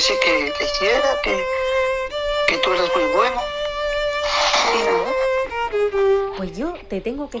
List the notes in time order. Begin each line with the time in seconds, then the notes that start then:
0.00 C5
0.46 D5
1.25 C5
2.10 D5
2.53 C5
3.38 D5
4.64 A#4
5.05 C5
5.49 A#4
5.71 G#4
5.92 G4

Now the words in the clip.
sí, que le hiciera, que, que tú eras muy bueno. Y nada. Pues yo te tengo que